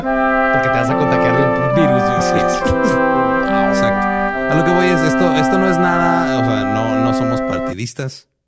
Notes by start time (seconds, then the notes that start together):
0.00 C4 G4 E5
0.87 F3 A4 D5
1.71 G3 B3 G4
2.16 F3
2.59 E3 C4 C5
3.43 G3 D5
3.90 B3
4.31 C3 C4 E5
6.87 C4